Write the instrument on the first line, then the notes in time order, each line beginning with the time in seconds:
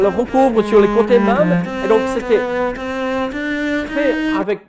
cello
0.00 C4
0.28 A#3
0.54 G#3
1.08 G3
1.37 F3
1.64 C4
2.20 B3
2.76 C4
3.32 D4
3.87 D#4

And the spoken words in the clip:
le recouvre sur les côtés même. Et donc c'était fait avec